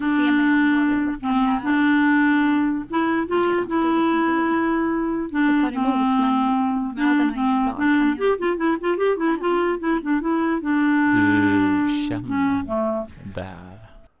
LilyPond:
\new Staff \with { instrumentName = "clarinet" } { \time 4/4 \tempo 4 = 147 d'2. c'4 | d'2. e'4 | f'4 e'2.~ | e'4 d'4 c'2~ |
c'4 d'4 c'4 d'4 | g'8 f'8 e'8 f'8 g'8 e'8 f'4 | e'8 d'8 e'4 d'2~ | d'2 cis'4 a4 | }